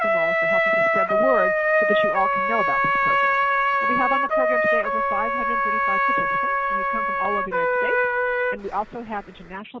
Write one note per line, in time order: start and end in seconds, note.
0.00 1.07 E5
1.08 2.14 D#5
2.14 4.29 C#5
4.30 4.84 D#5
4.84 7.51 C#5
7.51 8.58 B4